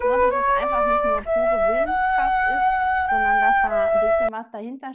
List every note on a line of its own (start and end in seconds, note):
0.00 0.31 B4
0.31 0.59 C#5
0.59 1.20 D5
1.25 1.85 E5
1.85 3.07 F#5
3.07 3.68 G5
3.68 4.29 E5